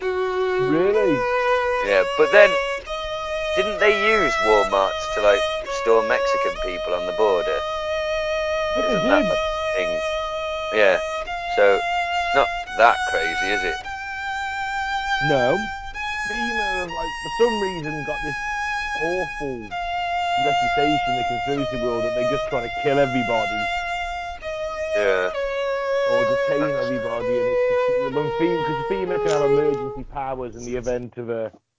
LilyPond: \new Staff \with { instrumentName = "violin" } { \time 4/4 \tempo 4 = 64 fis'4 b'4 cis''4 dis''4 | e''4 dis''4 cis''4 dis''4~ | dis''1 | f''4. fis''4~ fis''16 g''4~ g''16~ |
g''4 gis''4 ais''4 gis''4~ | gis''4 f''2 dis''4 | f''2 dis''4 cis''4~ | cis''4 b'4 ais'4 gis'4 | }